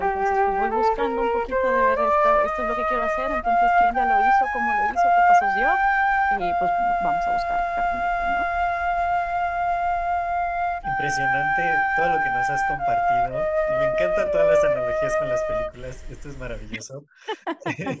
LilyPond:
\new Staff \with { instrumentName = "flute" } { \time 4/4 \tempo 4 = 122 g'4. a'8 ais'4 c''4 | d''4 dis''2 f''4 | g''4 gis''4 f''4 g''4~ | g''4 f''2.~ |
f''1~ | f''2 g''2~ | g''2 f''4 dis''4~ | dis''4 d''4 dis''2 | }